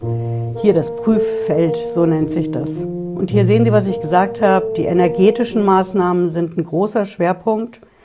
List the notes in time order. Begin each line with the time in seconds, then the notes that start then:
0.01 A#2
0.55 A#3
1.12 A3
1.64 A#3
2.21 D#3
2.75 F3
3.29 A#2
3.87 A#3
4.39 A3
4.95 A#3
5.50 F#3